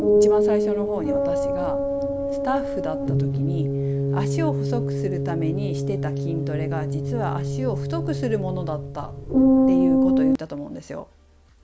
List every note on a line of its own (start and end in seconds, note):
0.00 1.03 G#3
1.03 3.07 C#4
3.07 9.28 C#3
9.32 10.35 C4